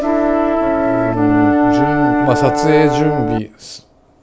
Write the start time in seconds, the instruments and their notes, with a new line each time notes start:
0.00 bassoon D4, clarinet E4, oboe A4, flute E5
0.59 bassoon C#4
1.14 bassoon D4, clarinet D4, flute F#5
2.28 bassoon D3